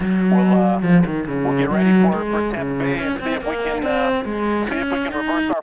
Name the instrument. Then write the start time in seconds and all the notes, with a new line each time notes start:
cello
0.00 F#3
0.82 F3
1.06 D#3
1.27 C#3
1.69 F#3
2.13 G#3
2.56 C#3
2.97 C#4
3.19 C4
3.40 A#3
3.82 C4
4.24 G#3
4.68 C#4
5.11 D#4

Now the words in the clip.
we'll uh, we'll get ready for, for Tampa Bay and see if we can uh, see if we can reverse our